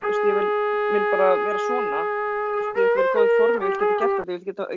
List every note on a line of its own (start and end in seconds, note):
0.02 2.75 G#4
2.75 2.95 A#4
2.95 3.16 C5
3.16 3.58 A#4
3.60 3.80 G4
3.80 3.99 G#4
3.99 4.20 G4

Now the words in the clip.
ég vil, vil bara vera svona, veist, ég vil vera í góði formi, ég vil geta gert þetta, ég vil geta,